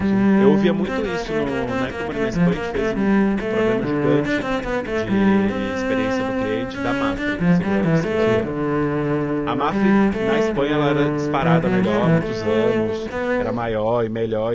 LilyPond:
\new Staff \with { instrumentName = "cello" } { \time 4/4 \tempo 4 = 142 g2 c'8 ais8 a8 ais8 | c'8 ais8 a8 f8 ais8 a8 g4 | a4 d4 d'8 c'8 b8 a8 | g4 c'2. |
cis'4 d'8 f8 g8 e8 a4 | d2. g4 | a4 d2 e8 fis8 | gis8 e8 a2 b4 | }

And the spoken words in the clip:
Sim, eu ouvia muito isso no, na época que eu morei na Espanha, a gente fez um, um programa gigante de experiência do cliente da Mafre, segura, seguradora. A Mafre na Espanha ela era disparada melhor há muitos anos, era maior e melhor